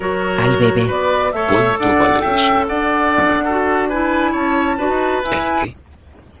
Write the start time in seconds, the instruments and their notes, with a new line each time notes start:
0.00 bassoon F#3, clarinet F#4, oboe A#4, flute C#5
0.87 bassoon B3, oboe B4, flute D5
1.32 bassoon A3, clarinet A4, oboe C#5, flute E5
1.79 bassoon D4, oboe D5, flute F#5
2.20 bassoon C#4, oboe E5, flute G5
2.67 bassoon D4, oboe D5, flute F#5
3.44 clarinet F#4, oboe A4
3.88 clarinet E4, oboe B4, flute G#5
4.31 bassoon C#4, oboe C#5, flute A5
4.77 bassoon D4, clarinet F#4, oboe B4
4.88 bassoon D#4
5.23 clarinet E4, bassoon E4, flute G#5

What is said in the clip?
Al bebé. ¿Cuánto vale eso? ¿El qué?